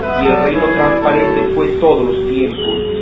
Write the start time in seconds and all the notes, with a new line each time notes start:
0.00 G#3 B3 B4 E5
0.23 F#3 A4 D5
0.50 E3 E4 G#4 C#5
0.77 D5
1.00 A3 A4 C#5